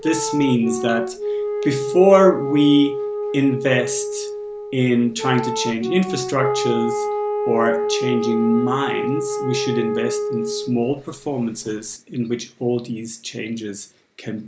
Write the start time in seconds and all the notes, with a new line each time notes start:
0.00 A4
0.57 F#4
1.14 G#4
5.16 A4
5.77 F#4
6.35 G#4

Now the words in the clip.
This means that before we invest in trying to change infrastructures or changing minds, we should invest in small performances in which all these changes can